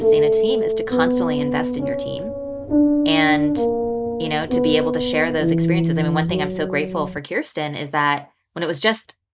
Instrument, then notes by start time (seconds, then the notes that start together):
tuba
0.00 A3
0.90 B3
1.78 C#4
2.70 D4
3.56 A#3
4.49 B3
5.39 E3
6.28 F#3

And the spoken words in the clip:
sustain a team is to constantly invest in your team and you know, to be able to share those experiences. I mean, one thing I'm so grateful for Kirsten is that when it was just